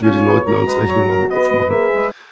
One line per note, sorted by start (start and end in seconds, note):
0.00 0.21 C#4
0.00 0.44 F4
0.00 0.65 C#5
0.00 0.44 G#5
0.25 0.44 B3
0.44 0.65 A#3
0.44 1.69 F#4
0.44 1.29 A#5
0.65 0.86 G#3
0.65 0.85 B4
0.85 1.29 F#3
0.85 1.07 C#5
1.07 1.28 A#4
1.29 1.68 B3
1.29 2.12 B4
1.29 1.69 D#5
1.68 1.89 A#3
1.68 2.11 G#4
1.68 2.12 E5
1.94 2.12 G#3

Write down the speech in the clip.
wir den Leuten als Rechnung auch aufmachen.